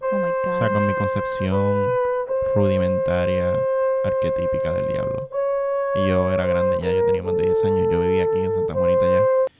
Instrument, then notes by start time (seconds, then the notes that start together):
horn
0.01 C5
1.50 B4
2.28 C5
5.31 C#5
6.43 C5
6.82 A#4
7.24 A4
8.73 C5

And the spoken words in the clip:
Oh my God. O sea, con mi concepción rudimentaria, arquetípica del diablo. Y yo era grande ya, yo tenía más de 10 años. Yo vivía aquí en Santa Juanita ya.